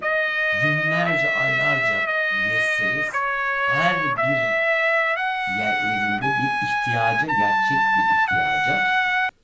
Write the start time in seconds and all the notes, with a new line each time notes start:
0.01 D#5
1.05 E5
2.06 D#5
3.12 C#5
4.17 E5
5.16 F#5
6.21 G#5
7.27 A5
8.28 F#5